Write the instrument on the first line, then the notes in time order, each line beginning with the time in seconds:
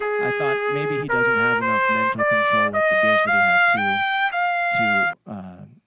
trumpet
0.00 G#4
1.09 A#4
1.61 C5
2.17 D5
2.73 D#5
3.26 F5
3.77 G5
4.32 F5